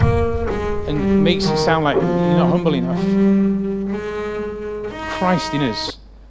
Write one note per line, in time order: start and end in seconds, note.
0.00 0.47 A#3
0.49 0.97 G#3
0.97 1.45 G3
1.45 1.94 D#3
2.00 2.96 F3
2.96 3.92 G3
3.92 4.90 G#3
4.90 5.89 D#4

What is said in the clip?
And makes it sound like you're not humble enough. Christ in us,